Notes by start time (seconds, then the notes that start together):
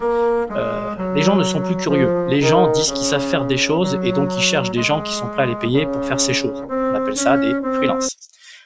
0.00 A#3
0.49 G#3
0.97 F#3
1.88 F3
2.41 D#3
2.85 C#3
3.82 F#3
4.75 G#3
5.72 C#3
6.68 C4
7.15 C#4
7.61 C4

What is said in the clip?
Euh, les gens ne sont plus curieux. Les gens disent qu'ils savent faire des choses et donc ils cherchent des gens qui sont prêts à les payer pour faire ces choses. On appelle ça des freelances.